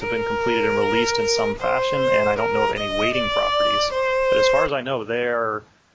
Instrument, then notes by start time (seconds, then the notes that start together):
violin
0.00 A#4
1.60 C5
2.36 A#4
2.76 D#5
3.12 D5
3.90 C5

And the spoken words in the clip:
have been completed and released in some fashion, and I don't know of any waiting properties. But as far as I know, they're,